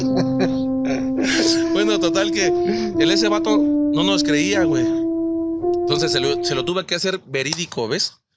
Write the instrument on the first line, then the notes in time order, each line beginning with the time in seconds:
tuba
0.00 C4
1.32 E4
2.40 F4
2.94 E4
3.45 D4
4.53 E4
5.62 F4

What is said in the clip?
bueno, total que el ese vato no nos creía, güey. Entonces se lo, se lo tuve que hacer verídico, ¿ves?